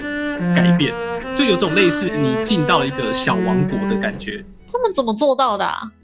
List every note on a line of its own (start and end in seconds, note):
0.00 0.39 D4
0.39 0.80 F3
0.80 1.21 A#3
1.22 1.63 C4
1.66 2.06 D4
2.06 2.47 A3
2.47 2.88 B3
2.89 3.27 C4
3.27 3.68 F#3
3.71 4.12 G3